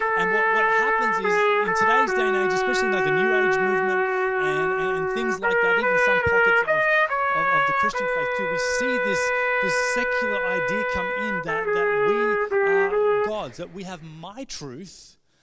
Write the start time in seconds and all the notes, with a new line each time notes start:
0.00 A4
1.23 G#4
1.66 A4
2.07 F#4
5.42 A#4
5.82 B4
6.22 A#4
6.66 D#5
7.09 C#5
7.93 B4
11.47 A4
11.66 G#4
12.50 G4
12.91 G#4